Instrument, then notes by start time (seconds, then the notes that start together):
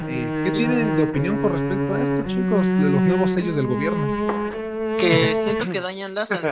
cello
0.00 D#3
1.16 C#3
2.25 F#3
3.40 G#3
4.52 A3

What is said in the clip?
Eh, ¿Qué tienen de opinión con respecto a esto, chicos, de los nuevos sellos del gobierno? Que siento que dañan las